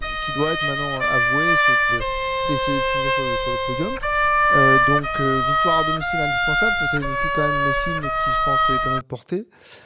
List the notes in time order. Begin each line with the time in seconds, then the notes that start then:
0.01 D#5
1.00 D5
2.00 C5
4.01 D5
5.03 D#5
6.00 F5
7.01 C#5
8.01 D#5